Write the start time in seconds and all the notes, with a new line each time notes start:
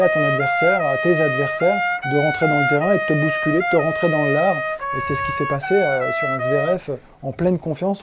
0.00 D#5
0.39 F5
0.79 D#5
1.59 F5
2.01 F#5
2.39 F5
2.80 D#5
3.59 F5
3.78 D#5
4.79 C#5
5.62 F#5
6.00 E5
6.38 D#5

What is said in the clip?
à ton adversaire, à tes adversaires, de rentrer dans le terrain et de te bousculer, de te rentrer dans l'art. Et c'est ce qui s'est passé euh, sur un Zverev en pleine confiance,